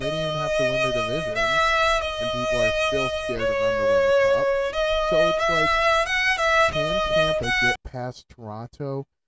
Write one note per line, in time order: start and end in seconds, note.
0.01 1.35 D#5
1.35 2.01 E5
2.01 3.36 D#5
3.38 4.72 C#5
4.72 5.39 D#5
5.39 6.06 E5
6.06 6.37 F#5
6.37 6.71 E5
6.72 7.39 D#5
7.43 7.76 F#5